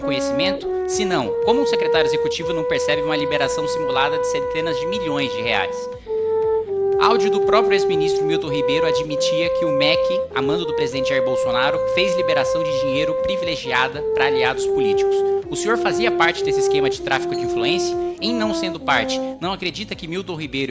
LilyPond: \new Staff \with { instrumentName = "horn" } { \time 4/4 \tempo 4 = 99 cis'4 fis'4 ais'2 | b'1~ | b'2 a'4 g'4~ | g'2 b'4 c''4~ |
c''4 gis'8 ais'8 c''2~ | c''2~ c''8 ais'8 a'4 | g'4. f'4. g'4 | f'2 e'4 c'4 | }